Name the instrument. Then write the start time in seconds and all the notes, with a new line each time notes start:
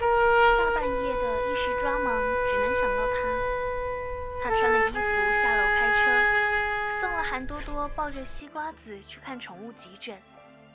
oboe
0.00 A#4
0.80 B4
4.48 A4
4.94 G#4